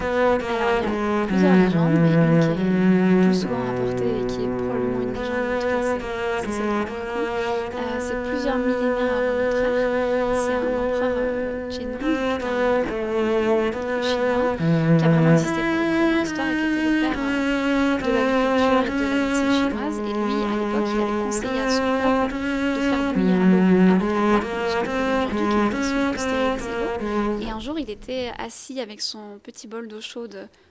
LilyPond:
\new Staff \with { instrumentName = "cello" } { \time 4/4 \tempo 4 = 70 b8 ais8 gis8 fis8 e4 fis4 | b,2 b4 ais8 gis8 | ais4 b2.~ | b2 c'8 b8 a4 |
b4 e4 e'4 dis'4 | cis'4 c'4 cis'4 gis4~ | gis4 c'4 cis'4 fis4 | gis8 ais8 c'8 gis8 cis'8 c'8 ais8 gis8 | }